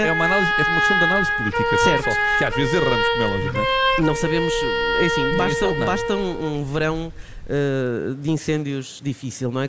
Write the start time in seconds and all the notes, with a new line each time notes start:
0.00 G#4
1.52 A#4
2.01 G#4
2.50 A#4
3.53 C5
4.02 A#4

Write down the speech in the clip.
É, é uma análise, é uma questão de análise política, Certo. só. Que às vezes erramos, como é lógico, não é? Não sabemos, é assim, basta, basta um, um verão uh, de incêndios difícil, não é?